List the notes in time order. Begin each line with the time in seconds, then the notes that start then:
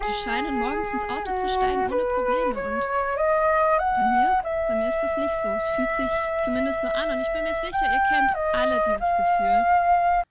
0.00 G#4
1.25 F#4
1.90 B4
2.54 C#5
3.16 D#5
3.78 F#5
4.43 E5
7.72 G5
8.34 D#5
8.99 F5